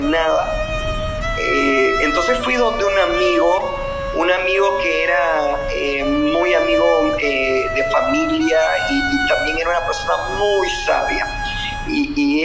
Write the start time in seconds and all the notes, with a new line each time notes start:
0.01 D#5
1.21 E5
2.40 D5
3.60 C#5
5.99 D5
7.22 E5
8.39 F#5
9.59 G#5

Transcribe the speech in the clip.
nada. Eh, entonces fui donde un amigo, un amigo que era eh, muy amigo eh, de familia y, también era una persona muy sabia. Y,